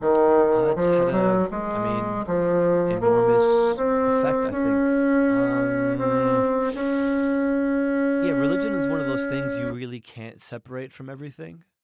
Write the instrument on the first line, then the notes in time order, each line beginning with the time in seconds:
bassoon
0.01 D#3
0.75 F3
1.11 F#3
1.50 G#3
2.26 F3
3.00 A#3
3.76 C4
4.50 C#4
5.98 C4
6.74 C#4